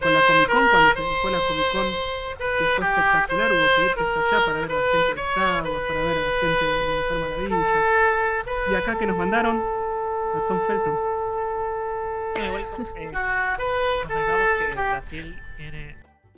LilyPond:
\new Staff \with { instrumentName = "oboe" } { \time 4/4 \tempo 4 = 128 c''4 ais'4 c''2~ | c''4 b'4 g'4 c''4~ | c''8 ais'4. b'4 cis''4 | b'1 |
a'2 b'4 a'4~ | a'1~ | a'1 | fis'4 b'4 a'4. g'8 | }